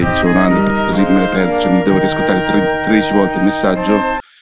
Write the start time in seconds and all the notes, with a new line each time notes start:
0.00 C4 D#4 G4 D#5
0.24 G#4
0.46 G3 A#4
0.92 G#3 C5 F5
1.38 A#3 D4 A#4
1.86 D#3 D#4 G5
3.29 D#4
3.74 C4 C5 A5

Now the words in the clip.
E dicevo, no Andre, perché così me le perdo, cioè mi devo riascoltare tre- 13 volte il messaggio